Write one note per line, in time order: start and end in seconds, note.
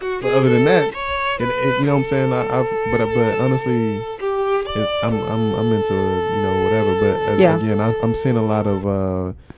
0.01 0.21 F#4
0.21 0.45 G#4
0.45 0.92 A4
0.93 1.38 C#5
1.38 1.85 B4
1.86 4.19 A4
4.20 4.65 G4
4.65 5.10 D5
5.10 8.82 A4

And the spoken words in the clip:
But other than that, it, it, you know what I'm saying? I, I've but but honestly, it, I'm I'm I'm into uh, you know whatever. But uh, Yeah. again, I, I'm seeing a lot of uh,